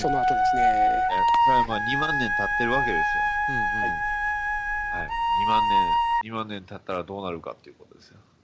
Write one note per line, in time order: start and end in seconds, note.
0.00 1.09 F#5
1.09 1.65 A#5
1.69 5.08 G#5
5.08 6.21 A#5